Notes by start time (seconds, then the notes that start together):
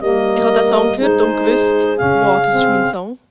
0.00 G3 A#3 A#4 D#5
0.97 G#3 D#4 G#4 C5
1.96 C#3 C#4 F5
2.49 C4